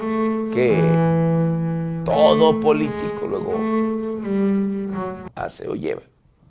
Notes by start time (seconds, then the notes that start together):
0.00 A3
0.70 E3
2.13 A3
2.84 G#3
3.53 A3
4.23 G3
4.94 F#3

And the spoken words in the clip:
que todo político luego hace o lleva.